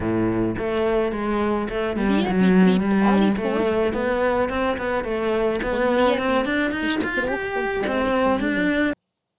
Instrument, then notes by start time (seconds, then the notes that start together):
cello
0.00 A2
0.58 A3
1.12 G#3
1.69 A3
1.96 G3
2.28 F#3
2.79 G3
3.36 A3
3.93 B3
4.49 C4
4.77 B3
5.04 A3
5.63 B3
6.18 C4
6.45 D4
6.71 D#4
7.03 F4
7.27 G4
7.86 C4
8.40 D4